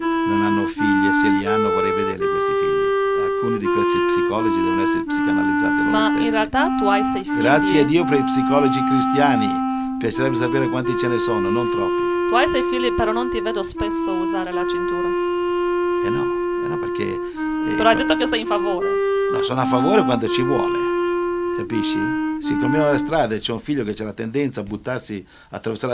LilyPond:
\new Staff \with { instrumentName = "clarinet" } { \time 4/4 \tempo 4 = 83 e'4 d'4 a'4 g'4~ | g'4 f'4 e'4 d'4~ | d'4 c'4 d'4 c'4~ | c'2 e'4 f'4~ |
f'2. e'4 | f'1 | dis'4. f'8 g'4 c'4 | f'2 dis'4 d'4 | }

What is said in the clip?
non hanno figli e se li hanno vorrei vedere questi figli. Alcuni di questi psicologi devono essere psicanalizzati loro Ma stessi. in realtà tu hai sei figli. Grazie a Dio per i psicologi cristiani. Piacerebbe sapere quanti ce ne sono, non troppi. Tu hai sei figli, però non ti vedo spesso usare la cintura. Eh no, eh no perché... eh, Però hai detto che sei in favore. No, sono a favore quando ci vuole, capisci? Si cammina la strada e c'è un figlio che ha la tendenza a buttarsi, attraversare